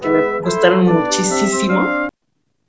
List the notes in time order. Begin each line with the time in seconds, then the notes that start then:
0.00 G#3 B3 B4 E5
0.43 A3 E4 A4 C5
0.86 B3 D4 D5
1.06 G4
1.29 C4 E5
1.49 C4
1.68 D4 D5 F5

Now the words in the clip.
que me gustaron muchísimo.